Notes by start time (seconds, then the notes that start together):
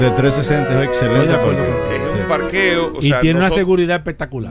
0.00 A#3 C#4 F#4 F#5
0.21 G#3 G#4 E5
0.42 F#3 F#4 A#4 F#5
0.64 E5
0.83 B3 B4 D#5
1.06 A#3
1.25 G#3 B3 E5
1.47 F#3 F#4 D#5
1.68 E3 G#4 C#5
2.07 F#3 F#4
2.32 A#4
2.39 E4
2.51 B2 D#4 F#4 B4